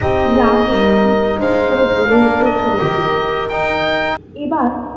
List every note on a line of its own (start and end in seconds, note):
0.00 0.70 C4
0.00 2.09 D#4
0.00 0.31 G4
0.00 1.40 D#5
0.31 0.66 G#4
0.68 1.40 G3
0.68 1.38 A#4
1.38 2.10 G#3
1.38 2.06 C5
1.38 2.44 F5
2.06 2.79 A#3
2.06 2.79 D4
2.06 4.16 A#4
2.44 3.48 D#5
2.79 3.50 D#3
2.79 3.49 G4
3.48 4.17 D#4
3.48 4.17 G5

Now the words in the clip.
রাগে চিৎকার করে বলে উঠল শুভেন্দু। এবার